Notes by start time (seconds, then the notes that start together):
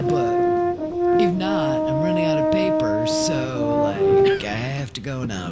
0.00 F4
0.78 D#4
0.90 F4
1.33 D#4
3.53 D4
3.96 G4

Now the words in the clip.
But if not, I'm running out of paper, so like, I have to go now,